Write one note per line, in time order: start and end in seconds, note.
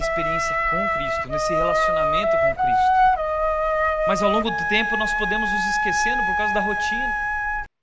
0.00 1.27 E5
1.29 2.21 D#5
2.21 2.53 E5
2.56 3.16 F#5
3.16 4.43 D#5
4.45 7.64 G#5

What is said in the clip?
experiência com Cristo, nesse relacionamento com Cristo. Mas ao longo do tempo nós podemos nos esquecendo por causa da rotina.